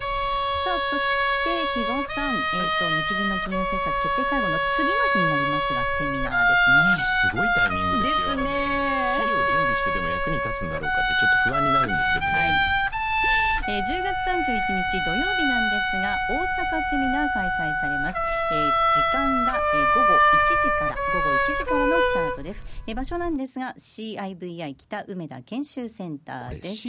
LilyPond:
\new Staff \with { instrumentName = "oboe" } { \time 4/4 \tempo 4 = 86 cis''2. dis''4~ | dis''4 cis''2.~ | cis''4 f''4 fis''8 f''8 dis''4 | cis''2.~ cis''8 fis''8~ |
fis''8 e''8 fis''8 g''4 a''4 fis''8~ | fis''1~ | fis''2 e''2 | d''2 cis''4 b'4 | }